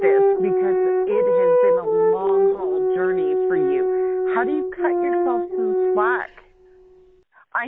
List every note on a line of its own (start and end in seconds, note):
0.00 0.35 G4
0.35 1.08 F#4
1.09 1.83 B4
1.83 2.20 A4
2.20 2.56 G4
2.58 4.77 F#4
4.77 5.49 F4
5.49 6.23 F#4